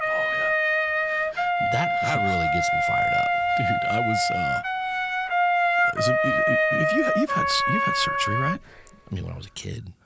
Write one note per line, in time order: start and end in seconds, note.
0.00 1.32 D#5
1.36 4.63 F5
4.63 5.29 F#5
5.30 5.96 F5
5.96 7.27 D#5
7.27 8.59 C#5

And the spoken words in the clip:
Oh yeah. That that really gets me fired up. Dude, I was uh so if you you've had you've had surgery, right? I mean, when I was a kid,